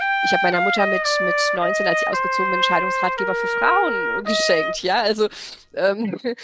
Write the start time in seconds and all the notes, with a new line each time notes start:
0.00 G5
0.53 F5
0.78 D#5
1.04 D5
1.61 D#5
2.12 C5
3.17 A#4
4.25 D#5